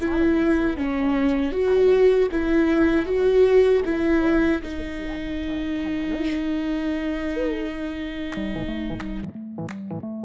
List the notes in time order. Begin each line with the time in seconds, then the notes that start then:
0.00 E4
0.77 C#4
1.52 F#4
2.31 E4
3.06 F#4
3.84 E4
4.62 D#4